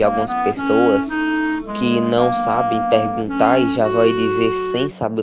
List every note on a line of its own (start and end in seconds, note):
0.02 0.26 A#3
0.26 0.54 B3
0.55 1.07 C#4
1.07 1.61 D#4
1.64 2.16 G#3
2.16 3.25 A#3
3.26 3.80 C#4
3.81 4.90 F#4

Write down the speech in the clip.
algumas pessoas que não sabem perguntar e já vai dizer sem saber